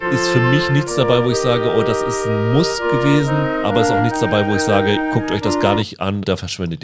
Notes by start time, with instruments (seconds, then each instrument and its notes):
0.00 bassoon F3, clarinet F4, oboe A4, flute C5
0.85 bassoon A#3, oboe A#4, flute D5
1.26 bassoon D#3, clarinet G4, flute D#5
2.78 bassoon A#3, clarinet F4, flute D5
3.23 bassoon C4, clarinet D#4, flute D#5
3.67 bassoon A#3, clarinet D4, flute F5
4.07 bassoon D#4, clarinet D#4, flute G5
4.50 bassoon D#3
4.94 bassoon D#4
5.17 flute G#5
5.40 bassoon D4, clarinet F4, flute A#5